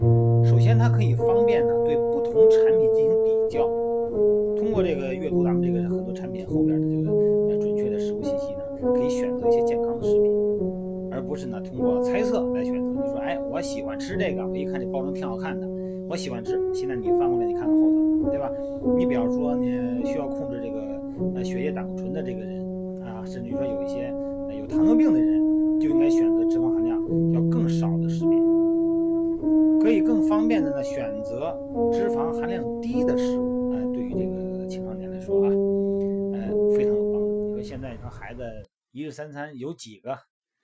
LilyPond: \new Staff \with { instrumentName = "tuba" } { \time 4/4 \tempo 4 = 51 ais,4 ais4 a4 ais8 gis8 | fis8 f8 fis8 dis8 gis4 cis'8 b8 | ais8 gis8 fis4 b4 cis'4 | fis2 fis'8 f'8 dis'8 cis'8 |
b4 cis'4 fis2 | cis'4 dis'4 e'4 e4 | e'4 dis'4 cis'4 ais4 | b4 fis4 g4 gis4 | }